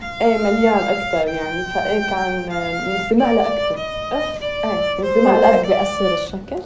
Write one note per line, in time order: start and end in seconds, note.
0.00 1.25 F5
1.27 2.49 G5
2.49 3.12 F5
3.19 3.76 D5
3.76 4.39 D#5
4.41 5.02 D5
5.02 5.64 C5
5.64 6.26 D5